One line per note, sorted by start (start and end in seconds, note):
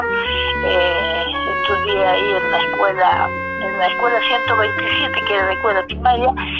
0.00 0.24 A#4
0.24 1.31 B4
1.32 1.86 C#5
1.87 2.94 B4
2.94 5.89 C5